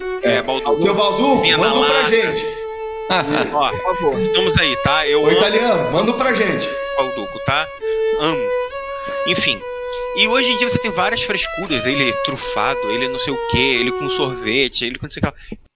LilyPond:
\new Staff \with { instrumentName = "violin" } { \time 4/4 \tempo 4 = 131 fis'8 g'8 a'2.~ | a'1 | b'4 a'4 cis''4 a'4 | b'4 cis''2.~ |
cis''4 a'4 b'4 cis''4~ | cis''4 b'2.~ | b'4 e''8 dis''8 cis''4 b'4~ | b'4 ais'4 fis'2 | }